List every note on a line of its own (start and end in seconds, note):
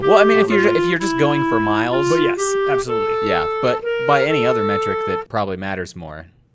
0.01 0.48 G4
0.48 0.95 F4
0.97 1.89 E4
1.89 2.36 F4
2.36 2.84 G4
2.87 3.82 A4
3.82 4.28 A#4
4.28 5.23 A4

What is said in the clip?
Well, I mean, if you're bike. if you're just going for miles, But yes, absolutely. yeah. But by any other metric that probably matters more,